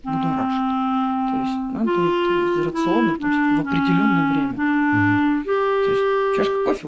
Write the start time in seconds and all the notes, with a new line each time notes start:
0.03 C4
1.84 F4
2.71 E4
3.18 D4
3.62 C#4
4.55 D4
5.45 G4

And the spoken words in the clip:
будоражит. То есть надо это из рациона есть, в определенное время. Мгм. То есть чашка кофе